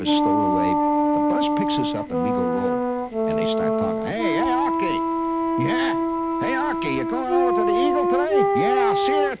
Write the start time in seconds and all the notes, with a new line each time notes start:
0.00 D4
2.06 B3
3.08 A3
4.13 E4
7.24 F4
8.26 G4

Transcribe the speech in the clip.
is stowed away. The bus picks us up and we go rolling. And they start talking. Hey, hey, Aki, yeah? Hey, Arky, you going over to the Eagle today? Yeah, I'll see you there at